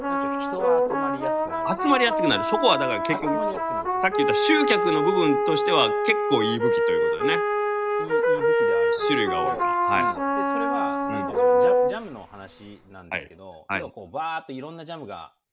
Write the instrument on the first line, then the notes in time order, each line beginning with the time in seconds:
trombone
0.00 C#4
0.60 B3
0.91 C#4
1.20 D#4
1.49 E4
1.78 F#4
2.07 D#4
2.32 E4
3.25 D#4
3.56 E4
3.84 F#4
4.11 G#4
6.59 A#4
7.19 G#4
8.09 A#4
8.23 B4
8.40 A#4
8.99 G#4
9.26 F#4
9.58 F4
10.15 C#4
11.35 B3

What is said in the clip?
なんでしょう、人は集まりやすくなる。集まりやすくなる。そこは、だから結局、集まりやすくなるね。さっき言った集客の部分としては結構いい武器ということでね。いいいい武器ではある種類が多いと。はい。うんで、それは、なんていうんでしょう、ジャジャムの話なんですけど、はい要はこう、バーっといろんなジャムが、